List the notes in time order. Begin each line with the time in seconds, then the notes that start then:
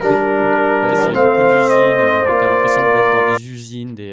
0.00 G3 D4 A#4
1.12 A3 C4 C5 F5
1.69 D#5
2.25 A#3 F4 D5
2.82 A#4